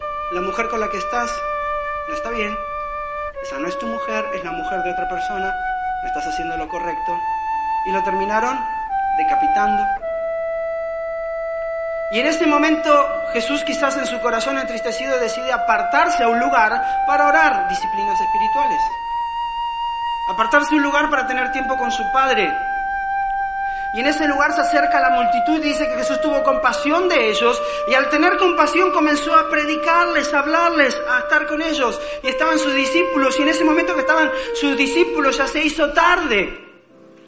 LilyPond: \new Staff \with { instrumentName = "flute" } { \time 4/4 \tempo 4 = 54 d''2. cis''4 | fis''2 a''2 | g''4 e''2.~ | e''2 f''4 g''4 |
a''4 ais''2 g''4~ | g''2 f''4 dis''4 | d''1~ | d''4 c''2 ais'4 | }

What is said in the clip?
la mujer con la que estás no está bien, esa no es tu mujer, es la mujer de otra persona, no estás haciendo lo correcto. Y lo terminaron decapitando. Y en ese momento Jesús quizás en su corazón entristecido decide apartarse a un lugar para orar, disciplinas espirituales. Apartarse a un lugar para tener tiempo con su Padre. Y en ese lugar se acerca la multitud y dice que Jesús tuvo compasión de ellos y al tener compasión comenzó a predicarles, a hablarles, a estar con ellos. Y estaban sus discípulos y en ese momento que estaban sus discípulos ya se hizo tarde.